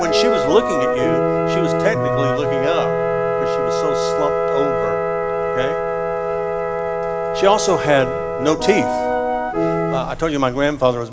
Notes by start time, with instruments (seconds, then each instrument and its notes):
0.00 tuba G#3, trombone G#4, horn B4, flute E5
0.48 tuba B3, trombone F#4, flute D#5
0.96 tuba E3, trombone G#4, flute E5
1.91 tuba B2, trombone F#4, flute D#5
2.40 tuba E3, trombone G#4, flute E5
8.58 tuba B3, trombone D#4, flute F#5
9.52 tuba E3, trombone G#4, flute E5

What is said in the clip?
when she was looking at you, she was technically looking up because she was so slumped over. Okay? She also had no teeth. Uh, I told you my grandfather was